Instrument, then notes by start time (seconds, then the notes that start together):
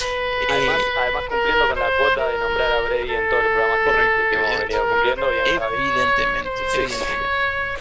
oboe
0.00 B4
1.30 A#4
1.75 C5
2.18 A#4
3.08 A4
4.71 A#4
5.16 C5
5.60 C#5
6.44 C5
6.90 C#5